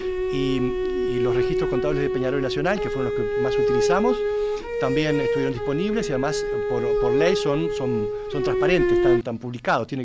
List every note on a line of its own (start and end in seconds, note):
0.00 2.75 F#4
2.75 4.59 G#4
4.62 5.55 A#4
5.56 8.32 G#4
8.32 8.75 F#4
8.75 9.21 F4